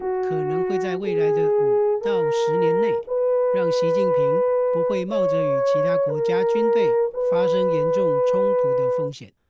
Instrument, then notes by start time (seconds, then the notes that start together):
horn
0.00 F#4
1.03 G#4
2.01 A#4
3.07 B4
5.08 C#5
6.09 A#4
7.13 B4